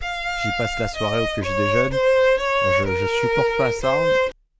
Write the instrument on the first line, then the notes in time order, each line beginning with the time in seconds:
violin
0.01 F5
0.93 D#5
1.43 C#5
1.91 C5
2.37 C#5
2.84 A#4
3.82 C5